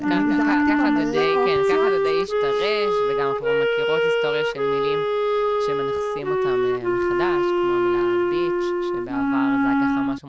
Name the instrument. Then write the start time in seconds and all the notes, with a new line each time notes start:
clarinet
0.00 D4
1.12 G4
2.27 G#4
3.41 A#4
4.55 G#4
6.22 F#4
6.81 F4
9.07 C#4